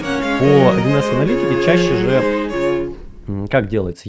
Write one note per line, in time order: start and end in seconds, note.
0.00 0.21 A#3
0.00 0.42 C#4
0.00 0.72 C#5
0.00 0.21 F#5
0.21 0.43 G#3
0.21 0.42 F5
0.42 0.85 F#3
0.42 0.83 A#4
0.42 1.25 D#5
0.76 0.86 A#4
0.83 1.27 G#3
0.83 1.03 G#4
0.83 1.26 C5
1.08 1.25 F#4
1.25 1.66 C#3
1.25 2.08 F4
1.25 2.91 G#4
1.25 2.06 C#5
1.66 1.87 F3
1.90 2.10 F#3
2.06 2.51 G#3
2.06 2.51 D#4
2.06 2.48 C5
2.48 2.93 C#3
2.48 2.93 F4
2.48 2.90 C#5